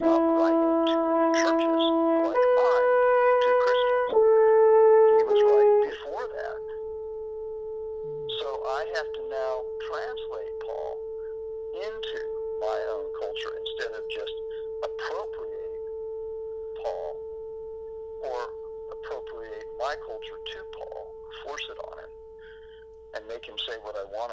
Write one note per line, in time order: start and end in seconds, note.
0.00 2.33 E4
2.33 4.09 B4
4.12 5.27 A4
5.27 5.86 G#4
5.88 24.12 A4